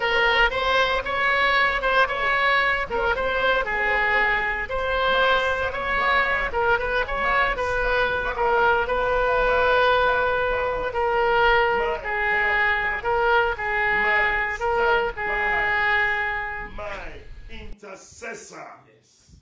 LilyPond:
\new Staff \with { instrumentName = "oboe" } { \time 4/4 \tempo 4 = 115 ais'4 c''4 cis''4. c''8 | cis''4. ais'8 c''4 gis'4~ | gis'4 c''2 cis''4~ | cis''8 ais'8 b'8 cis''4 b'4. |
ais'4 b'2.~ | b'4 ais'2 gis'4~ | gis'4 ais'4 gis'2 | ais'4 gis'2. | }